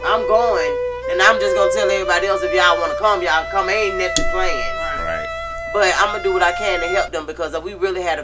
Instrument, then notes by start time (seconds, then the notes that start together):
violin
0.00 B4
1.01 C5
2.01 D5
3.02 E5
6.07 F5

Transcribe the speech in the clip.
I'm going, and I'm just gonna tell everybody else if y'all want to come, y'all come. Ain't nothing playing, Right. Right. but I'm gonna do what I can to help them because we really had a